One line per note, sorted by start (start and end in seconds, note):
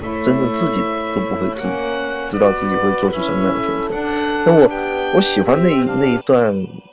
0.00 1.57 A3
0.00 1.56 E4
0.00 2.35 C#5
0.00 1.56 E5
1.56 2.32 A#3
1.56 2.34 C#4
1.56 2.32 F#5
2.32 3.10 B3
2.32 3.12 F#4
2.32 3.52 B4
2.32 3.10 D5
3.12 3.91 C#4
3.12 3.90 E4
3.12 3.90 E5
3.52 4.68 A4
3.90 5.46 D4
3.90 4.68 D4
3.90 4.69 F#5
4.68 5.46 B3
4.68 6.21 G4
4.68 5.46 G5
5.46 5.84 C4
5.46 6.21 C4
5.46 5.85 E5
5.84 6.21 D4
5.84 6.21 F5